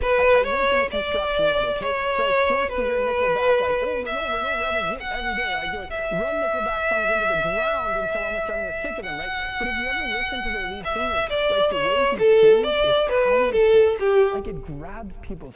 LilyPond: \new Staff \with { instrumentName = "violin" } { \time 4/4 \tempo 4 = 133 b'4 cis''4 d''2 | cis''2 b'2~ | b'4 e''2 fis''4~ | fis''4 e''2.~ |
e''1 | fis''1 | e''4 d''4 cis''4 a'4 | d''4 b'4 a'4 g'4 | }